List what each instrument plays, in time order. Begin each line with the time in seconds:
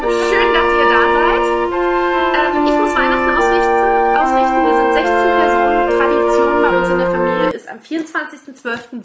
0.00 bassoon A#3, clarinet F4, oboe D5, flute A#5
1.70 bassoon F4, oboe C5, flute A5
2.12 bassoon E4
2.52 bassoon D4, oboe D5
2.94 bassoon C4
3.36 bassoon A#3, flute G5
4.19 bassoon C4, clarinet E4, oboe C5
4.62 bassoon A#3
5.01 bassoon A3, clarinet F4, flute F5
5.86 bassoon A#3, flute D5
6.25 oboe A#4
6.69 bassoon F3, flute C5
7.12 oboe A4
7.35 clarinet D#4